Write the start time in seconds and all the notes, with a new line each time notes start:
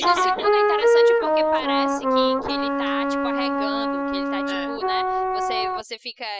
0.03 F4
0.16 F#4
0.43 G#4
0.81 A#4
1.21 D#4
1.62 C#4
2.01 C4
2.46 C#4
4.80 F#4